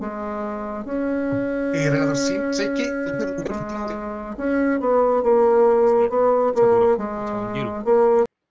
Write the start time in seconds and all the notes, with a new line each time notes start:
0.00 G#3
0.85 C#4
3.49 G#3
4.37 C#4
4.80 B3
5.23 A#3
6.09 B3
6.54 A#3
6.97 G#3
7.84 A#3